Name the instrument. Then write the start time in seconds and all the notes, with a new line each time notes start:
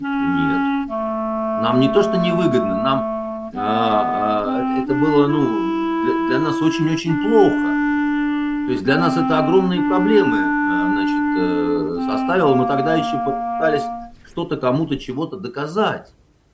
clarinet
0.00 C#4
0.87 A3
3.53 B3
4.43 C4
4.85 D4
5.25 E4
7.05 D4
8.84 C4
9.72 D4
11.92 C4
12.35 A#3